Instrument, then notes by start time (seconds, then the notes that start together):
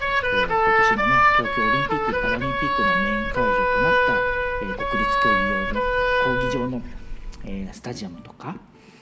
oboe
0.00 C#5
0.22 B4
0.49 A4
0.97 D5
1.43 C#5
1.89 A4
2.13 B4
2.40 C#5
3.34 B4
4.78 C#5
5.74 B4